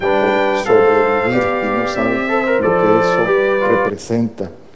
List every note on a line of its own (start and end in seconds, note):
0.00 0.65 G3
0.00 0.65 D4
0.00 0.66 B4
0.00 0.65 G5
0.65 1.32 A3
0.65 1.30 A4
0.65 1.31 C5
0.65 1.95 F5
1.31 1.94 B3
1.31 2.28 G4
1.31 2.29 D5
1.94 2.60 C4
1.94 2.60 E5
2.28 2.44 A4
2.28 3.24 C5
2.46 2.62 A#4
2.62 3.26 F3
2.62 3.26 A4
2.62 3.90 D5
3.24 3.90 G3
3.24 3.58 G4
3.24 3.89 B4
3.60 3.90 F4